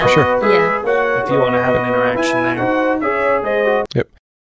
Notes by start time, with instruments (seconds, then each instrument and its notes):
0.00 tuba B3, trombone F#4, horn B4, trumpet D#5
0.40 tuba G#3, trombone G#4, trumpet E5
0.83 tuba A#3, trombone F#4, horn C#5, trumpet F#5
1.28 tuba B3, horn B4, trumpet D#5
2.14 trombone E4, tuba E4, trumpet G#5
2.56 tuba D#4, trombone F#4, horn C5, trumpet F#5
3.00 tuba C#4, trombone G#4, horn C#5, trumpet E5
3.42 tuba G#3, horn C5, trumpet D#5
3.65 trombone F#4